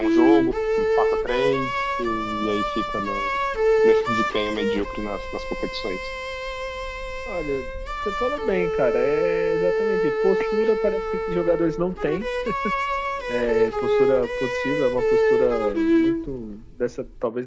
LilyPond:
\new Staff \with { instrumentName = "viola" } { \time 4/4 \tempo 4 = 118 e'4 a'4. b'8 cis''4 | d''2 cis''4 a'4 | d''8 c''8 ais'8 c''2~ c''8~ | c''2.~ c''8 d''8~ |
d''8 a'2.~ a'8~ | a'2.~ a'8 gis'16 fis'16 | b'8 cis''4. b'8 a'8 gis'4 | b'4. a'4 gis'8 e'4 | }